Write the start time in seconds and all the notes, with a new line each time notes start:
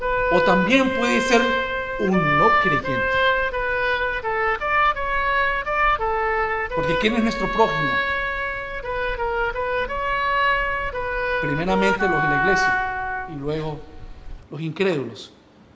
0.00 B4
0.70 C5
2.12 D5
2.83 C5
3.52 B4
4.23 A4
4.60 D5
4.94 C#5
5.65 D5
5.99 A4
6.70 B4
7.07 C#5
8.83 B4
9.17 A#4
9.54 B4
9.88 C#5
10.93 B4
11.67 A#4
11.97 F#4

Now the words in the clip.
O también puede ser un no creyente. Porque ¿quién es nuestro prójimo? Primeramente los de la iglesia y luego los incrédulos.